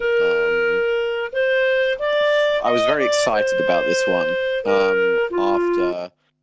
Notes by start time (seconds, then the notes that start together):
0.00 A#4
1.32 C5
1.98 D5
2.63 D#5
2.97 D5
3.32 C5
4.64 A#4
5.30 F4